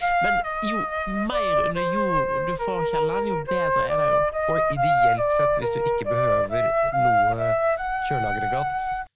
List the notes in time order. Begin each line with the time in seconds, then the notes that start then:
0.00 F5
0.43 D#5
1.30 D5
1.74 C5
2.58 A#4
3.46 C5
3.88 D5
4.32 D#5
4.76 F5
5.17 D5
5.61 A#4
6.05 D5
6.49 E5
6.91 F5
7.37 E5
7.76 F#5